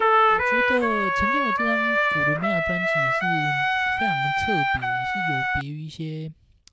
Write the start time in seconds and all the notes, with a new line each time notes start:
0.00 A4
0.38 B4
0.80 C#5
1.57 D5
2.42 E5
3.20 F#5
3.98 G5
4.81 F#5